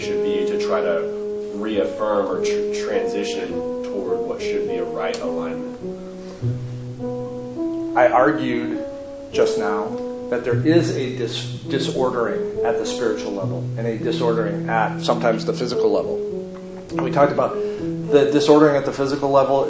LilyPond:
\new Staff \with { instrumentName = "tuba" } { \time 4/4 \tempo 4 = 103 gis2. cis'4 | gis4 ais4 b4 ais8 gis8 | ais4 b4 fis4 b,4 | b4 e'4 dis'4 cis'4 |
a4 b4 b,2 | e8 fis8 gis8 a8 b4 b,4 | e2. a8 gis8 | fis4 e8 fis8 gis8 e8 a4 | }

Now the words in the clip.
should be to try to reaffirm or tr- transition toward what should be a right alignment. I argued just now that there is a dis- disordering at the spiritual level and a disordering at sometimes the physical level. We talked about the disordering at the physical level